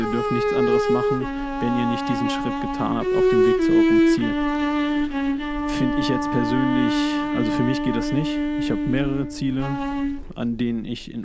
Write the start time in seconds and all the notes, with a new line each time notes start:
0.00 G#4
1.20 C#4
3.01 F#4
3.58 E4
4.19 D4
5.10 C#4
5.38 D4
9.58 C#4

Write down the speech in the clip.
ihr dürft nichts anderes machen, wenn ihr nicht diesen Schritt getan habt auf dem Weg zu eurem Ziel. Finde ich jetzt persönlich, also für mich geht das nicht. Ich habe mehrere Ziele, an denen ich in